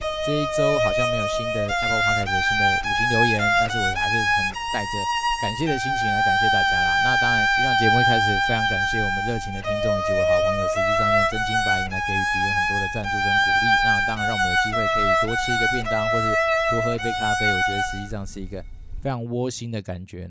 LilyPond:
\new Staff \with { instrumentName = "violin" } { \time 4/4 \tempo 4 = 106 dis''2. f''4 | g''4 gis''4 f''8 fis''8 gis''4 | ais''2 g''2~ | g''1~ |
g''4 dis''2 e''4 | fis''4 gis''2 g''4~ | g''4 fis''4 e''4 fis''4 | e''2 fis''2 | }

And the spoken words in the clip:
这一周好像没有新的 Apple Podcast 的新的五星留言，但是我还是很带着 感谢的心情来感谢大家啦。那当然，就像节目一开始，非常感谢我们热情的听众以及我的好朋友，实际上用真金白银来给予敌人很多的赞助跟鼓励。那当然，让我们有机会可以多吃一个便当，或是多喝一杯咖啡，我觉得实际上是一个非常窝心的感觉。